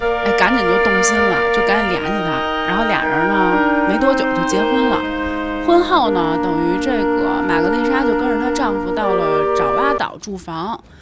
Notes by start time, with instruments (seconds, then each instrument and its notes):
0.00 bassoon A#3, clarinet A#4, oboe D5, flute F5
1.98 bassoon D#4, oboe D#5, flute G5
2.96 clarinet D#4, oboe A#4
3.48 bassoon D4
3.98 bassoon C4, oboe C5
4.49 bassoon A#3
5.01 bassoon G#3, flute F5
6.01 bassoon A#3, clarinet D4, oboe A#4
9.00 clarinet G4, flute D5